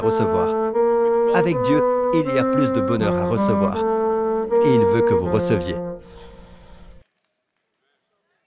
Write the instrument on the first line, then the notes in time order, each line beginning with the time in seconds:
bassoon
0.00 A3
0.72 A#3
1.50 B3
2.24 C4
2.99 F3
3.34 G3
3.72 A3
4.49 A#3
5.22 F3